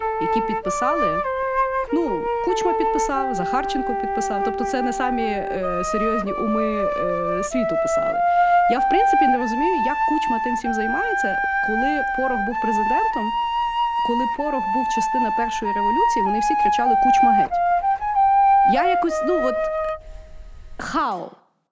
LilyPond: \new Staff \with { instrumentName = "flute" } { \time 4/4 \tempo 4 = 96 a'4 d''4 c''4 ais'4 | a'4 g'2.~ | g'4 dis''4 d''2 | e''4 f''4 g''4 a''4~ |
a''4 g''2. | a''4 ais''2 a''4~ | a''4 ais''4 gis''4 g''4 | f''8 g''16 gis''16 g''4 f''8 dis''4. | }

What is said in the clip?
які підписали Ну, Кучма підписав, Захарченко підписав. Тобто, це не самі е, серйозні уми е, світу писали. Я, в принципі, не розумію, як Кучма тим всім займається, коли Порох був президентом, коли Порох був частина першої революції, вони всі кричали Кучма геть. Я якось, ну от хау.